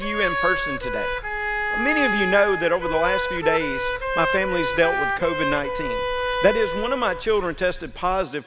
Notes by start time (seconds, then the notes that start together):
0.00 C#5
0.81 B4
1.22 G#4
2.79 B4
3.42 A4
3.59 B4
4.00 C5
4.40 B4
4.81 G4
5.20 C5
5.62 B4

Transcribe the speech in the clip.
you in person today. But many of you know that over the last few days, my family's dealt with COVID 19. That is, one of my children tested positive